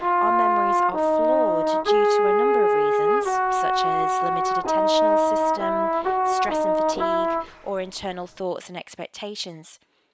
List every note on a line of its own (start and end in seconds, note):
0.00 0.93 F4
0.93 1.85 D#4
1.85 3.25 G#4
3.25 4.64 F#4
4.66 5.59 D#4
5.59 6.04 E4
6.04 6.49 F#4
6.49 6.96 D#4
6.98 7.45 E4